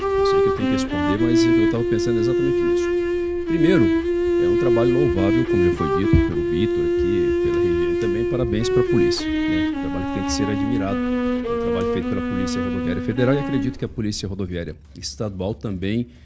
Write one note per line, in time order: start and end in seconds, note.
0.00 0.57 G4
0.58 0.86 C4
0.89 1.17 D4
1.17 1.74 E4
1.75 3.46 F4
3.46 4.03 E4
4.03 5.17 F4
5.17 5.45 E4
5.46 5.75 F4
5.77 6.03 G4
6.03 6.31 E4
6.31 8.59 F4
8.59 8.86 F#4
8.86 9.15 F4
9.19 9.72 D#4
9.72 10.87 C#4
10.88 11.44 B3
11.44 12.01 A#3
12.01 13.15 B3
13.15 13.72 C#4